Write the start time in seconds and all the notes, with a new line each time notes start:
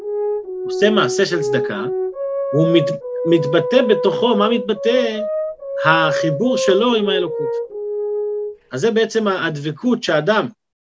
0.00 G#4
0.43 F#4
1.28 G#4
1.72 F#4
2.12 C#5
3.00 B4
4.72 C#5
5.11 D#5
5.59 C#5
6.41 C5
6.87 G#4
7.26 A#4
7.70 G#4